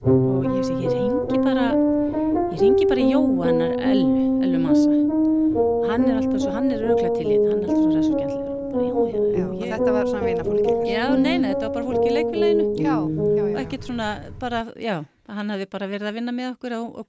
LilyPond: \new Staff \with { instrumentName = "tuba" } { \time 4/4 \tempo 4 = 141 c4 c'4 b4 c'4 | d'4 dis'8 f'8 g'4 c'4 | b4 c'2 d'4 | dis'4 ais4 c'4 cis'4 |
ais4 gis4 dis'4 cis'4~ | cis'8 b8 ais8 gis8 fis4 b4 | ais8 gis8 ais4 c'4 cis'4 | ais4 gis4 dis4 gis4 | }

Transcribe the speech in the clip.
og ég segi, ég ringi bara ég ringi bara í Jóhannar Ellu, Ellu Massa og hann er alltaf svo, hann er örgla til í þetta hann er alltaf svo ræðs og og bara, já, já, Já, og og ég, þetta var svona vinafólki ykkar. já, nei, nei, þetta var bara fólk í leikvileginu Já, já, já. og ekkert svona, bara, já hann hafði bara verið að vinna með okkur og, og